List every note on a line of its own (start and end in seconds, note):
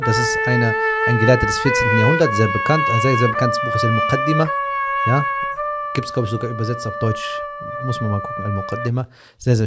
0.01 1.65 A4
1.65 2.20 B4
2.22 3.33 C#5
3.34 4.45 D5
4.45 5.56 C#5
5.56 8.87 D5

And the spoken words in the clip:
das ist eine, ein Gelehrter des 14. Jahrhunderts, sehr bekannt, ein sehr, sehr bekanntes Buch ist Al-Muqaddimah, ja, gibt es glaube ich sogar übersetzt auf Deutsch, muss man mal gucken, Al-Muqaddimah, sehr, sehr